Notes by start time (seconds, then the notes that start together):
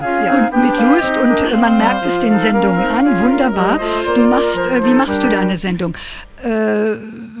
0.00 C#4 F4 G#4 F5
0.24 C4 D#4
0.49 B3 D4 G4 G5
0.76 F5
0.98 C4 D#4 D#5
1.26 A#3 D4
1.50 G#3 C4 C5 F5
1.77 G3
2.01 F3 F4
2.29 D#4 A4
2.52 A#3 C#4 A#4
2.73 C4 D#4
3.02 C#4 F4 G#4
3.29 A#4
3.51 G3 G4 D#5
3.77 A3 F4 C5
4.04 A#3 D5
4.30 A#4
4.53 F3 C5
4.79 D#4 A4
5.03 G3 D4 G4 A#4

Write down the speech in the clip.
Lust. Ja. Und mit Lust und äh, man merkt es den Sendungen an. Wunderbar. Du machst, äh, wie machst du deine Sendung? Äh,